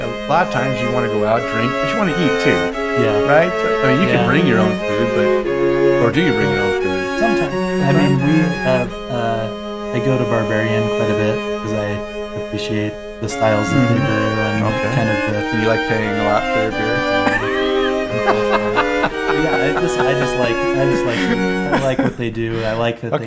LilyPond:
<<
  \new Staff \with { instrumentName = "violin" } { \time 4/4 \tempo 4 = 88 dis''2 e''4 fis''4 | e''8 dis''8 e''4 dis''2 | cis''4 fis''4 gis''4 ais''4 | gis''4 dis''2.~ |
dis''2.~ dis''8 f''8~ | f''8 g''4 gis''4 g''4 f''8~ | f''8 g''4 dis''2 f''8 | fis''4 gis''2 fis''4 | }
  \new Staff \with { instrumentName = "violin" } { \time 4/4 c''2 cis''4 dis''4 | cis''2. c''4 | gis'4 ais'4 cis''2~ | cis''4 c''2.~ |
c''2.~ c''8 cis''8~ | cis''4. c''4 ais'4. | c''8 d''4 g'4 c''4 b'8 | ais'4 dis''4 cis''8 b'8 ais'4 | }
  \new Staff \with { instrumentName = "viola" } { \time 4/4 gis'2. a'4 | gis'4 a'2 gis'8 fis'8 | f'4 fis'4. f'8 fis'4 | gis'1~ |
gis'1~ | gis'8 ais'4 dis'2~ dis'8~ | dis'8 d'4 dis'4 gis'4. | g'8 fis'4. f'4 cis'4 | }
  \new Staff \with { instrumentName = "cello" } { \time 4/4 gis2 cis'4 c'4 | cis'4 a4 fis4 gis4 | cis4 ais4 cis'4 fis4 | f8 fis8 gis2.~ |
gis2.~ gis8 cis'8~ | cis'8 c'8 ais8 c'8 d'8 dis'4 d'8 | c'8 b4 c'4 gis4 d'8 | dis'8 cis'8 b4 cis'4 fis4 | }
>>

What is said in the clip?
A lot of times you want to go out, drink, but you want to eat too, Yeah, right? I mean, you Yeah. can bring your own food, but or do you bring Right. your own food? sometimes. I mean, we have. Uh, I go to Barbarian quite a bit because I appreciate the styles that they Mhm. brew and the, Okay. kind of the And you like paying a lot for their I beer? do. Unfortunately, but yeah, I just I just like I just like I like what they do. I like that Okay.